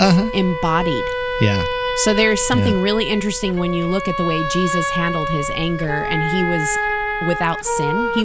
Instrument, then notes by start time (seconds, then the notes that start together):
oboe
0.00 B4
3.56 C#5
5.87 G#4
7.65 A#4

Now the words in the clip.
uh-huh. embodied. Yeah. So there's something really interesting when you look at the way Jesus handled his anger and he was without sin. He